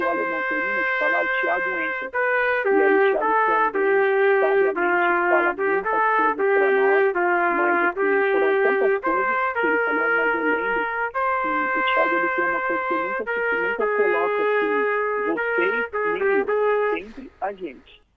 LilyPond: \new Staff \with { instrumentName = "trumpet" } { \time 4/4 \tempo 4 = 113 c''1 | b'4 g'4 a'4 g'4~ | g'4 f'4. g'8 a'4 | g'4. f'4. g'4~ |
g'4 c''4 ais'2~ | ais'4 c''2.~ | c''4 ais'4 gis'2~ | gis'4 ais'4 gis'8 g'8 gis'4 | }